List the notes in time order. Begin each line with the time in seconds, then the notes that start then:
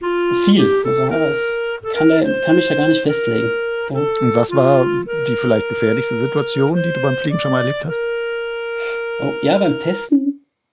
0.01 F4
0.56 G4
0.84 A4
1.10 A#4
1.83 A4
1.94 A#4
2.23 C5
3.07 A#4
3.92 A4
4.48 F4
5.05 A#4
6.73 C5
7.29 D5
7.87 A#4